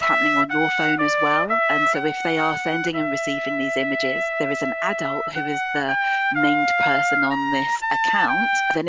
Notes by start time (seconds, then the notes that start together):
0.00 E5
0.49 F#5
0.98 D5
1.48 E5
1.94 F#5
2.93 E5
5.34 F#5
5.87 G5
6.35 F5
7.30 A#5
7.81 A5
8.28 G5